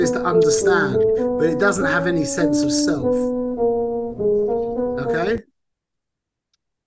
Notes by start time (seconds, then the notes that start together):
0.00 B3
0.31 A3
0.62 G3
0.92 A3
1.17 B3
1.80 C#4
2.38 D4
3.02 B3
3.57 A#3
4.18 G#3
4.48 A#3
4.76 B3
5.04 A#3